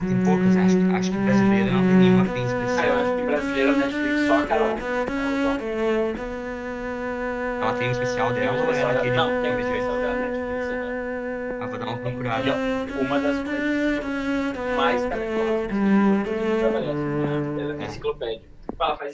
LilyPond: \new Staff \with { instrumentName = "cello" } { \time 4/4 \tempo 4 = 107 fis2 g4 fis4 | b2 cis'4 d'4 | a8 b8 cis'4 a4 b4~ | b1~ |
b1~ | b2 c'4 cis'4 | d'4 cis'4 b4 a4 | g4 a4 d2 | }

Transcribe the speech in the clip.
tem poucas, né? Acho que, acho que brasileira não tem nenhuma que tem especial. Ah, eu acho que brasileira Netflix só a Carol, a Carol Zogli. Ela tem um especial dela um especial ou é naquele Não, tem um especial dela na Netflix, aham. Ah, vou dar uma procurada. E, uma das comediantes que eu mais talentosas que eu tive o prazer de trabalhar, assim, uma, ela é uma é. enciclopédia. Ela faz